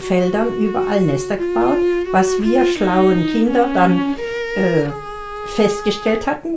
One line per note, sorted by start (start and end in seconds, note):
0.00 1.38 F#4
1.38 2.05 F4
2.05 2.40 F#4
2.44 2.76 F4
2.76 3.46 D#4
3.46 4.15 C#4
4.17 4.87 A#4
4.88 6.28 G#4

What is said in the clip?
Feldern überall Nester gebaut, was wir schlauen Kinder dann äh, festgestellt hatten